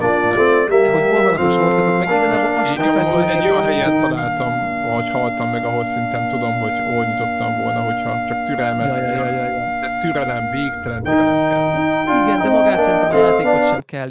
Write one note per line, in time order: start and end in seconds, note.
0.00 0.35 A#3
0.00 0.35 D4
0.00 0.69 F4
0.00 0.69 D5
0.35 0.68 A3
0.35 0.69 C4
0.68 1.37 G3
0.68 1.36 A#3
0.68 1.38 G4
0.68 1.37 E5
1.36 2.07 F3
1.36 2.05 C4
1.36 2.06 A4
1.36 2.75 F5
2.06 2.75 A#3
2.06 2.78 D4
2.06 12.41 A#4
2.75 3.09 D#3
2.75 4.15 D#4
2.75 4.14 G5
3.12 3.43 F3
3.43 3.77 G3
3.82 4.15 D#3
4.15 11.03 A#3
4.15 11.04 D4
4.15 11.04 F5
11.03 11.72 D#3
11.03 12.06 D#4
11.03 13.11 G5
11.74 12.07 D#4
12.06 12.42 D4
12.06 12.39 F4
12.39 12.75 C4
12.39 12.73 D#4
12.39 13.45 D#5
12.75 13.09 A#3
12.75 13.10 D4
13.11 13.42 A3
13.11 13.44 C4
13.11 13.80 F5
13.42 13.77 B3
13.42 13.78 D4
13.42 13.80 D5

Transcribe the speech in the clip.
azt ne hogy hol vannak a sorkatok, meg igazából azt sem jó, Egy olyan helyen találtam, hogy haltam meg, ahol szerintem tudom, hogy hol nyitottam volna, hogyha csak türelmet. Ja, ja, ja, ja, ja. De türelem, végtelen türelem kell. Tehát. Igen, de magát szerintem a játékot sem kell